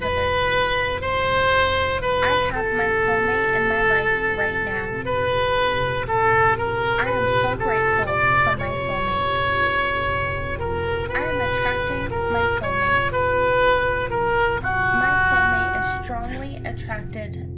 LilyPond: \new Staff \with { instrumentName = "oboe" } { \time 4/4 \tempo 4 = 119 b'2 c''2 | b'4 a'2.~ | a'2 b'2 | a'4 ais'4 b'4 a'4 |
d''4 cis''2.~ | cis''4 ais'4 b'2 | ais'4 cis''4 b'2 | ais'4 fis'2. | }